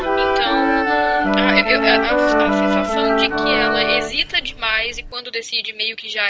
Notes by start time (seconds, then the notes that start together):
0.00 E4 G4 B4 G5
0.44 C#4 E4 A4
0.84 D4 F#5
1.24 G3 B4 E5
1.63 A3 C#4 A4
1.87 G4
2.07 B3 D4 F#4 D5
2.28 A3
2.45 G3 B4 E5
2.86 A3 C#4 A4
3.08 G4
3.28 D3 A3 F#4 D5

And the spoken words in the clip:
Então, a, a, a sensação de que ela hesita demais e quando decide meio que já